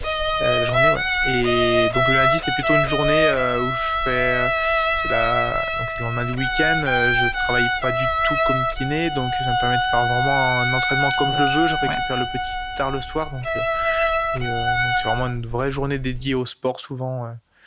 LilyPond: \new Staff \with { instrumentName = "violin" } { \time 4/4 \tempo 4 = 125 dis''4. e''8 fis''4 dis''4 | e''4 fis''8 e''8 dis''4 e''4~ | e''1~ | e''4~ e''16 fis''4 g''4 fis''8.~ |
fis''16 e''2 fis''4.~ fis''16~ | fis''1~ | fis''1 | e''2 fis''2 | }